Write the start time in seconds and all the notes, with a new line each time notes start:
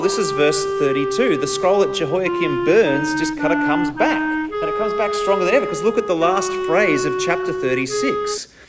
0.00 G4
2.22 F4
2.82 D#4
3.36 D4
3.93 D#4
4.49 G#4
6.18 F#4
7.87 G#4